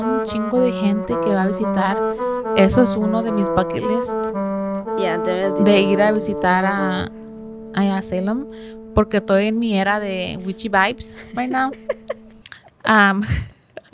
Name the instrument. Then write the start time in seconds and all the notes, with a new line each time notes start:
bassoon
0.00 A3
0.26 G#3
0.54 F#3
1.09 E3
1.37 F#3
1.60 G3
1.87 A3
2.16 B3
2.42 A3
2.71 G3
3.00 F#3
3.25 E3
3.80 B3
4.05 A3
4.32 G3
4.84 A3
5.40 D3
6.48 F#3
6.75 D3
7.02 A3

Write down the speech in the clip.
un chingo de gente que va a visitar. Eso es uno de mis bucket list Ya, te habías de ir a visitar a, a Salem. Porque estoy en mi era de witchy vibes right now. Um,